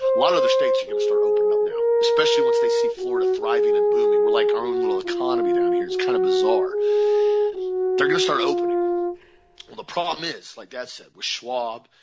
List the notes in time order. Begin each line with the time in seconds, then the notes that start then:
0.00 C5
0.87 G#4
1.70 A#4
2.97 F#4
3.38 G#4
4.60 F#4
5.04 F4
5.86 F#4
6.69 G#4
7.53 F#4
8.33 F4